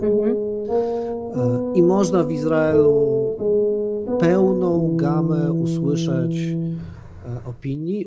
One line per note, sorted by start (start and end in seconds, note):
0.00 0.67 G#3
0.68 1.34 A#3
1.34 2.69 B3
2.70 3.37 A3
3.38 4.05 G#3
4.06 4.73 B3
4.73 6.75 E3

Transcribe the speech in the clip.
Mhm. E, I można w Izraelu pełną gamę usłyszeć opinii,